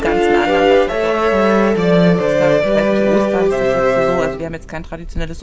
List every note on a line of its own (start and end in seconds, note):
0.00 0.89 D4
0.00 0.47 F4
0.00 0.43 A4
0.00 0.88 F5
0.45 0.88 G4
0.45 0.88 B4
0.88 1.32 A3
0.88 2.62 A4
0.88 1.75 C#5
0.88 1.75 E5
1.32 1.75 G3
1.76 2.18 F3
1.76 2.18 D5
1.76 3.51 D5
2.18 2.62 D3
2.18 2.62 C5
2.62 3.50 G3
2.62 4.40 G4
2.62 3.49 B4
3.49 4.37 C3
3.49 4.36 C5
3.49 4.37 E5